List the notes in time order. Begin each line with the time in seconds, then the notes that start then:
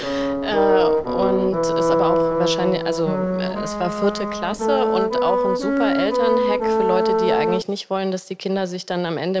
0.00 C#3
0.51 D#3
1.02 B2
1.50 E3
3.05 F#3
3.53 G#3
4.59 A3
5.09 B3
5.59 C#4
6.08 B3
6.58 A3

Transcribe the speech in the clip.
Äh, und ist aber auch wahrscheinlich, also äh, es war vierte Klasse und auch ein super Elternhack für Leute, die eigentlich nicht wollen, dass die Kinder sich dann am Ende